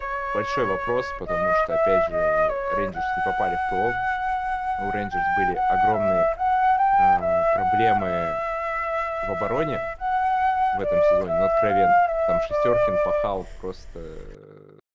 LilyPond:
\new Staff \with { instrumentName = "flute" } { \time 4/4 \tempo 4 = 144 cis''2. dis''4 | e''4 dis''4 cis''4 fis''4~ | fis''1~ | fis''16 g''4 fis''4 e''4 fis''8.~ |
fis''16 g''4 e''4 fis''4 e''8.~ | e''1 | fis''2 d''4 e''4 | f''4 e''4 d''2 | }